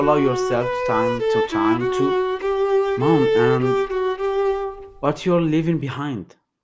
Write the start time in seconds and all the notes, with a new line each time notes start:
0.00 F#4
0.60 B4
1.19 A4
1.51 E4
1.79 F#4
2.41 G4
3.00 A4
3.60 G4
3.90 F#4
4.18 G4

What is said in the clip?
allow yourself time to time to mourn and what you're leaving behind